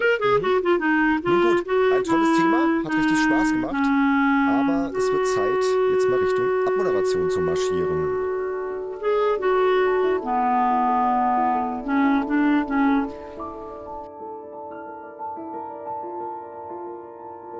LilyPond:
\new Staff \with { instrumentName = "clarinet" } { \time 4/4 \tempo 4 = 147 ais'8 gis'8 fis'8 f'8 dis'4 f'4 | fis'4 e'2 dis'4~ | dis'4 cis'2. | fis'1~ |
fis'1~ | fis'2 gis'4 fis'4~ | fis'4 b2.~ | b4 cis'4 d'4 cis'4 | }